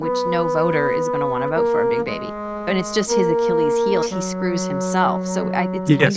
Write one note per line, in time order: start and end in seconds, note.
0.00 1.53 B3
1.53 2.04 A#3
2.05 3.06 G#3
3.07 4.09 A#3
4.10 6.10 F#3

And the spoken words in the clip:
which no voter is going to want to vote for a big baby. And it's just his Achilles heel. He screws himself. So I, it's kind